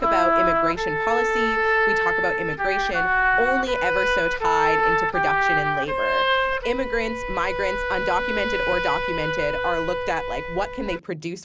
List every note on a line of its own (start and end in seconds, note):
0.00 0.73 E4
0.76 2.57 A4
2.57 2.93 G4
2.93 3.66 F#4
3.66 4.39 B4
4.40 5.13 A4
5.13 5.86 G4
5.87 6.60 C5
6.62 10.99 B4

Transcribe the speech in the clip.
about immigration policy, we talk about immigration immigration only ever so tied into production and labor. Immigrants, migrants, undocumented or documented, are looked at like what can they produce